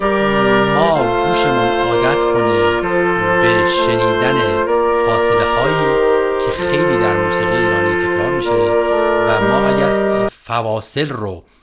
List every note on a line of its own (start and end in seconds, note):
0.00 0.93 G3
0.00 0.93 G4
0.00 0.94 A#4
0.00 0.90 D5
0.93 1.86 A3
0.93 5.60 F4
0.93 2.34 C5
0.93 1.87 F5
1.89 2.81 A#3
1.89 2.82 D5
2.34 2.81 A#4
2.81 3.75 F3
2.81 3.76 A4
2.81 4.67 C5
3.76 4.66 A3
3.76 4.65 C5
4.65 5.60 A#3
4.65 6.53 A#4
4.65 5.61 D5
5.60 6.55 D#3
5.60 6.54 G4
5.60 8.43 C5
6.56 8.44 F3
6.56 9.38 F4
6.56 8.43 A4
8.43 8.90 A#3
8.43 10.29 A#4
8.43 9.38 D5
8.90 9.37 A3
9.37 10.29 G3
9.37 10.29 G4
9.37 10.29 D#5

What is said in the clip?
ما گوشمون عادت کنه به شنیدن فاصله هایی که خیلی در موسیقی ایرانی تکرار میشه و ما اگر فواصل رو